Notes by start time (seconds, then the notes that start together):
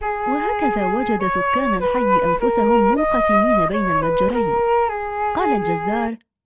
0.01 G#4
1.19 C#5
1.79 B4
2.40 A#4
2.96 D#5
3.72 C#5
4.01 B4
4.33 A#4
4.88 G#4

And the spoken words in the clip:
وهكذا وجد سكان الحي أنفسهم منقسمين بين المتجرين. قال الجزار